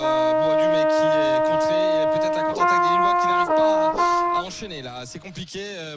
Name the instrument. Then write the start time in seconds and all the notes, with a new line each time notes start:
trombone
0.00 D#4
2.59 F4
3.47 D#4
3.97 F4